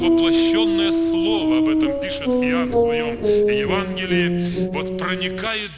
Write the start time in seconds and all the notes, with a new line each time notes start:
0.00 E4
1.36 D#4
1.81 C#4
2.25 B3
2.71 A#3
3.21 G#3
3.66 F#3
4.08 F3
4.54 F#3